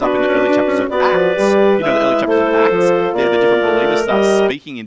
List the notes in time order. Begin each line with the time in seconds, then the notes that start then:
0.00 B3 D4 F#4 B4
0.26 C#4
0.45 D4
0.66 C#4
0.89 B3 F#4 B4 D5
1.12 F3
1.35 G3 G4
1.80 G#3 E4 E5
2.25 A3 A4 C5
2.69 F3 F4
3.12 A#3 A#4 D5
3.61 A3
4.05 G3 G4 D#5